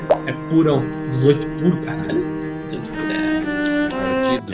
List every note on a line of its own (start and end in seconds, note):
0.00 2.93 D#3
2.93 3.42 D#4
3.43 3.90 D4
3.90 4.39 C4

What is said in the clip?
É purão. 18 puro, caralho. 18 puro é. Ardido.